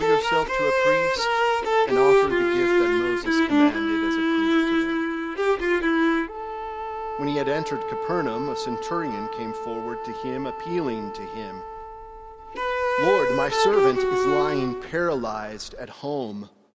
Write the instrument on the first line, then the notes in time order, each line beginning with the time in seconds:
violin
0.00 A4
0.22 A#4
0.48 C5
1.16 A#4
1.64 A4
1.89 G4
2.29 F4
3.25 E4
3.49 D4
3.73 E4
5.36 G4
5.59 F4
5.82 E4
6.27 A4
12.56 B4
13.49 A4
13.73 G4
13.95 F#4